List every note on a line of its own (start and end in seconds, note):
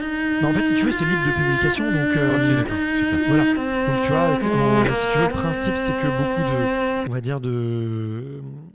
0.00 0.88 D#4
0.89 1.76 F4
1.76 2.64 D4
2.68 3.55 D#4
3.55 4.40 C4
4.40 4.84 G#3
4.88 5.30 A#3
5.30 7.06 C4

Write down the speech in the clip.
bah en fait, si tu veux, c'est libre de publication, donc. ok, d'accord, super. Voilà. Donc tu vois, si tu veux, le principe, c'est que beaucoup de, on va dire, de,